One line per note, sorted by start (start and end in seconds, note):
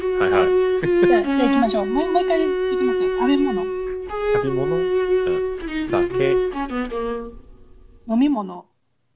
0.00 0.81 F#4
0.83 1.23 F4
1.23 1.64 C#4
1.64 4.07 F#4
4.09 4.47 G#4
4.47 5.58 F#4
5.61 5.67 E4
5.67 5.88 D#4
5.89 6.10 F4
6.10 6.51 F#4
6.52 6.69 C#4
6.69 6.90 B3
6.90 7.30 A#3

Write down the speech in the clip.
はいはい。じゃあ、じゃあ行きましょう。もうもう一回行きますよ。食べ物、食べ物？うん酒。飲み物、